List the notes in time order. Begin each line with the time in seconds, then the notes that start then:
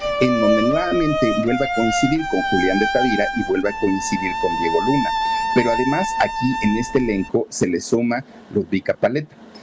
0.00 D5
0.72 D#5
1.47 F5
2.18 G5
3.64 A5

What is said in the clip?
en donde nuevamente vuelve a coincidir con Julián de Tavira y vuelve a coincidir con Diego Luna. Pero además aquí en este elenco se le suma Ludvika Paleta,